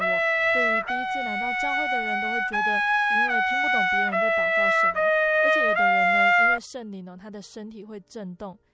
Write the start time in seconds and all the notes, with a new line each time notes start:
0.00 E5
0.87 F#5
2.52 G#5
3.28 F#5
4.11 E5
4.94 D#5
5.75 F5